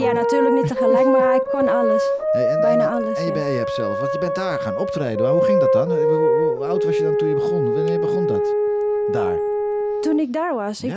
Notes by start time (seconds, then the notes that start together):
0.00 A#4
0.74 C5
1.45 C#5
2.19 D#5
2.92 C#5
5.13 C5
5.86 A#4
6.56 G#4